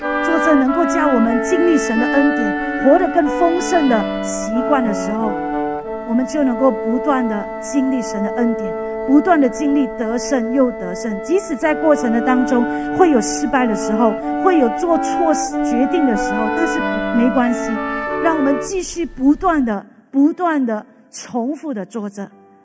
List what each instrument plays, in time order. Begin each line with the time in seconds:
0.00 bassoon B3, clarinet D4, oboe G4, flute D5
0.63 bassoon C#4, clarinet C#4, oboe E4, flute E5
1.27 bassoon A3, oboe A4
1.94 bassoon D4, clarinet D4, flute F#5
2.58 bassoon C#4
3.23 bassoon B3, oboe B4
3.55 bassoon A3
3.85 bassoon G3, flute E5
4.50 bassoon A3, clarinet C#4, oboe A4
4.82 bassoon F#3
5.17 bassoon E3, clarinet D4, flute F#5
5.49 bassoon D3
5.81 bassoon A3, clarinet C#4, flute E5
11.60 bassoon D3, clarinet D4, flute F#5
13.53 bassoon A3, clarinet C#4, flute E5
14.19 bassoon D4, clarinet D4, flute F#5
14.81 bassoon C#4, clarinet E4, flute G5
15.47 clarinet D4, bassoon D4, flute F#5
15.79 bassoon C#4
16.11 bassoon B3, oboe B4
16.44 bassoon A3
16.76 bassoon G3, flute E5
17.40 bassoon A3, clarinet C#4, oboe A4
17.73 flute D5
18.06 bassoon D3, clarinet F#4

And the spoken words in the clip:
做着能够叫我们经历神的恩典、活得更丰盛的习惯的时候，我们就能够不断的经历神的恩典。不断的经历得胜又得胜，即使在过程的当中会有失败的时候，会有做错决定的时候，但是不没关系，让我们继续不断的、不断的重复的做着，